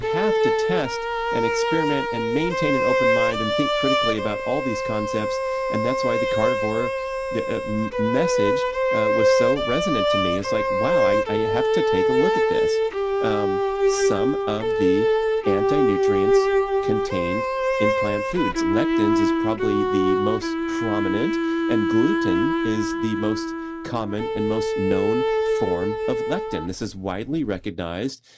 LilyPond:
\new Staff \with { instrumentName = "violin" } { \time 4/4 \tempo 4 = 72 a'4 ais'2 c''4 | d''4 c''2.~ | c''4. b'4 c''4 d''8~ | d''8 c''4 a'2 g'8~ |
g'4. a'4 g'4.~ | g'8 c''4. b'16 e'4~ e'16 fis'8~ | fis'8 e'2.~ e'8~ | e'4 a'2. | }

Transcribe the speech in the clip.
have to test and experiment and maintain an open mind and think critically about all these concepts. And that's why the carnivore uh, message uh, was so resonant to me. It's like, wow, I, I have to take a look at this. Um, some of the anti nutrients contained in plant foods. Lectins is probably the most prominent, and gluten is the most common and most known form of lectin. This is widely recognized